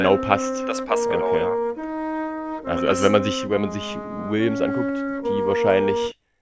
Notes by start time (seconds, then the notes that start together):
0.00 C4
0.87 A#3
1.75 D#4
2.63 C4
3.49 G#3
4.36 C#4
5.22 A#3